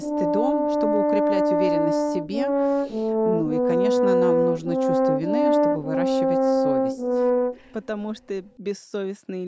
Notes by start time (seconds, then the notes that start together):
0.00 D4
2.29 C#4
2.90 A3
3.44 B3
4.64 C4
5.21 D4
5.81 C4
6.97 B3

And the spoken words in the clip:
стыдом, чтобы укреплять уверенность в себе. Ну и, конечно, нам нужно чувство вины, чтобы выращивать совесть. Потому что бессовестные